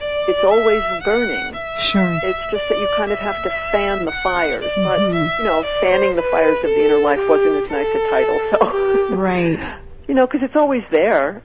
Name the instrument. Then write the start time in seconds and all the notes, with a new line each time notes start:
violin
0.00 D5
0.50 E5
1.00 F#5
1.53 E5
2.54 D5
3.06 E5
4.06 F#5
4.61 D5
5.12 E5
5.62 D5
5.88 C5
6.17 B4
6.64 A4
7.15 G4
7.69 A4
8.70 G4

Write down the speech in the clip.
It's always burning. Sure. It's just that you kind of have to fan the fires mm-hmm. but you know fanning the fires of the inner life wasn't as nice a title so. Right. You know because it's always there.